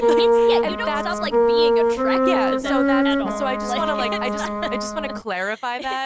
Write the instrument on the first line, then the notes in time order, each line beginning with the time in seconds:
bassoon
0.00 A#3
0.64 G#3
1.30 A#3
1.95 C4
2.63 C#4
3.23 G#3